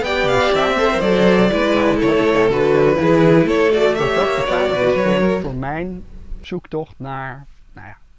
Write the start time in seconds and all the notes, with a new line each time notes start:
0.00 B3 D5 G5
0.07 G4
0.27 F5
0.52 C4 E5
0.77 A4 C5
0.92 A#4
1.00 F#3 A4 D5
1.51 G#3 E4 B4
1.96 A4 C#5
2.04 A3
2.49 D3 F#4 B4
2.95 E3 E4 G#4
3.46 A3 A4 C#5
3.72 F#4 D5
3.94 G4 C#5 E5
4.23 A#3
4.46 B3 F#4 D5
4.69 B2 B4
4.94 F#3 C#5
5.19 A#4